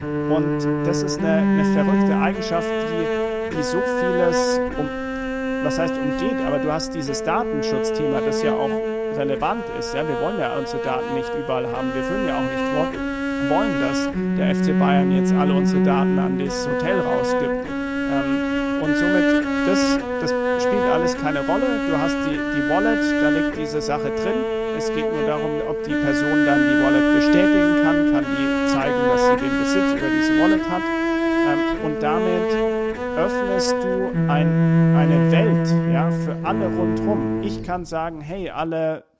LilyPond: \new Staff \with { instrumentName = "cello" } { \time 4/4 \tempo 4 = 51 d4 g4 a4 b4 | c'2 a2 | ais2 c'4 cis'4 | fis2 b4 cis'4 |
d'8 cis'8 b4 cis'4 d'4 | a2 d'2 | cis'8 b8 cis'8 dis'8 e'4 a4 | b4 e2 a,4 | }